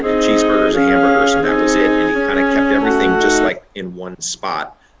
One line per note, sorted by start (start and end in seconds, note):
0.00 0.71 C4
0.00 0.74 D#4
0.00 2.79 G#4
0.00 0.72 D#5
0.72 1.41 C#4
0.72 1.43 C#4
0.72 1.44 F5
1.41 2.11 C4
1.41 2.12 D#4
1.41 2.83 G#5
2.12 3.17 C#4
2.12 2.80 C#4
2.80 3.49 A3
2.80 3.49 F#4
2.80 3.49 F#5
3.19 3.49 D#4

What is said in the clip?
He did cheeseburgers and hamburgers and that was it. And he kind of kept everything just like in one spot.